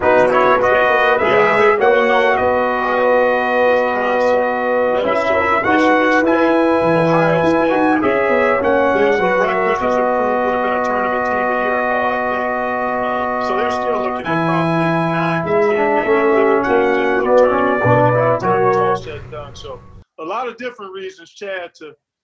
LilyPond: <<
  \new Staff \with { instrumentName = "trumpet" } { \time 4/4 \tempo 4 = 101 b'8 cis''8 dis''4 e''4 fis''4 | dis''1~ | dis''8 e''4 fis''4 gis''4.~ | gis''4. e''4 fis''4. |
e''8 dis''2.~ dis''8~ | dis''1 | gis''2 e''2 | fis''4 d''2 cis''4 | }
  \new Staff \with { instrumentName = "horn" } { \time 4/4 fis'4 b'2 cis''4 | b'1~ | b'4 ais'8 b'2~ b'8~ | b'4. cis''2 b'8 |
ais'8 b'2.~ b'8~ | b'1~ | b'2. a'8 g'8 | fis'2 b'4 ais'4 | }
  \new Staff \with { instrumentName = "trombone" } { \time 4/4 dis'8 e'8 fis'4 gis'4 fis'4~ | fis'1~ | fis'8 e'4 fis'4 e'4.~ | e'4 fis'8 gis'4 cis'4 fis'8~ |
fis'1~ | fis'1 | e'2~ e'8 d'8 cis'4~ | cis'4 b8 cis'8 d'8 e'8 fis'4 | }
  \new Staff \with { instrumentName = "tuba" } { \time 4/4 b4. ais8 gis4 ais4 | b1~ | b8 cis'4 dis'4 e'4 e8~ | e8 e'8 dis'8 cis'8 b8 ais8 gis8 fis8~ |
fis8 b2.~ b8~ | b1 | e2 gis4 a4 | ais4 b4 b,4 fis4 | }
>>